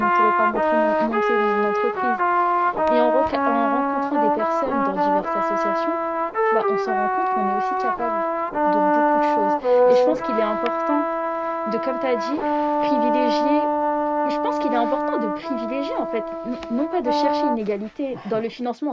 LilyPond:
\new Staff \with { instrumentName = "trombone" } { \time 4/4 \tempo 4 = 109 f'4 dis'4 gis'4. fis'8 | f'4 dis'4 cis'4. d'8 | e'8 cis'8 d'8 e'2 a'8 | g'8 fis'2 e'4 d'8~ |
d'4. b4 e'4.~ | e'2~ e'8 d'4.~ | d'1 | e'2. d'4 | }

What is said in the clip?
ne pourrais pas montrer mon- monter mon entreprise. Et en, en rencontrant des personnes dans diverses associations, bah, on s'en rend compte qu'on est aussi capable de beaucoup de choses. Et je pense qu'il est important de, comme tu as dit, privilégier je pense qu'il est important de privilégier en fait, non pas de chercher une égalité dans le financement